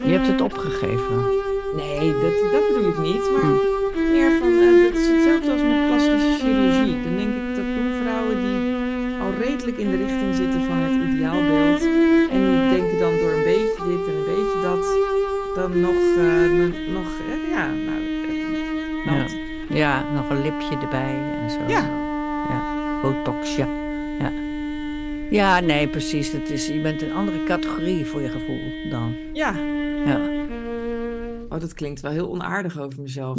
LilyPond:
\new Staff \with { instrumentName = "viola" } { \time 4/4 \tempo 4 = 61 c'8 g'4. gis'4 g'4 | e'8 f'8 e'8 d'4 c'8 b4~ | b2 c'4. d'8 | e'8 c'8 a'4 g'2 |
f'4 dis'2. | d'1~ | d'2 dis'2~ | dis'2 d'4 ais4 | }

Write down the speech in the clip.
Je hebt het opgegeven. Nee, dat, dat bedoel ik niet. Hm. Maar meer van, eh, dat is hetzelfde als met plastische chirurgie. Dan denk ik, dat doen vrouwen die al redelijk in de richting zitten van het ideaalbeeld. En die denken dan door een beetje dit en een beetje dat, dan nog, eh, dan nog eh, ja, nou, eh, Ja. nog een lipje erbij en zo. Ja, Ja, botox, ja. Ja, ja nee, precies. Het is, je bent een andere categorie voor je gevoel dan. ja. Ja. Oh, dat klinkt wel heel onaardig over mezelf.